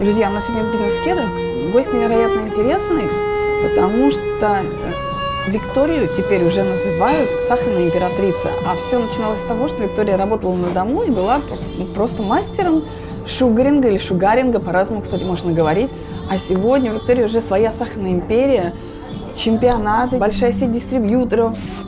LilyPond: \new Staff \with { instrumentName = "violin" } { \time 4/4 \tempo 4 = 98 ais'2. gis'8 g'8 | gis'1 | cis''4 b'2.~ | b'1~ |
b'4 a'2.~ | a'1~ | a'1~ | a'1 | }